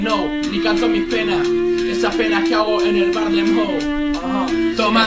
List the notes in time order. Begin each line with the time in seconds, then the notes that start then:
0.00 D4
0.54 E4
1.07 F4
2.11 E4
2.66 F4
3.16 E4
3.67 D4
4.21 C4
4.48 E4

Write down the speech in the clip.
no, ni canto mis penas. Esas penas que hago en el bar de Mo. Ajá. Toma